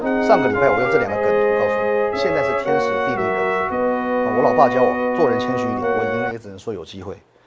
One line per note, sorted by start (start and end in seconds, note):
0.00 0.54 C4
0.00 0.53 D#4
0.00 0.81 G#4
0.00 0.53 F#5
0.53 1.06 C#4
0.53 0.81 F4
0.53 1.06 F5
0.82 1.07 G4
0.82 1.07 A#4
1.06 2.11 G#3
1.06 2.65 G#4
1.06 2.13 C5
1.06 2.11 D#5
2.11 2.64 C#4
2.11 3.15 C#5
2.11 2.64 E5
2.64 3.16 A#3
2.64 6.31 F#4
2.64 3.17 F#5
3.15 3.69 F#3
3.15 3.68 A#4
3.15 3.69 E5
3.70 5.80 B3
3.70 5.78 B4
3.70 5.81 D#5
5.78 6.31 A#3
5.78 6.31 C#5
5.78 6.31 F#5